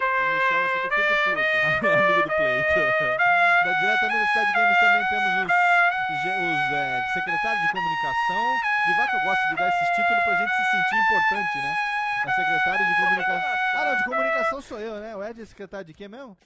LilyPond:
\new Staff \with { instrumentName = "trumpet" } { \time 4/4 \tempo 4 = 132 c''2 d''4 dis''4 | d''4 dis''2 f''4 | fis''4 gis''4 f''4 fis''4 | f''4 fis''2. |
gis''4 ais''2 gis''4 | fis''4 f''2 fis''4 | a''4 gis''2 fis''4 | gis''4 fis''2 e''4 | }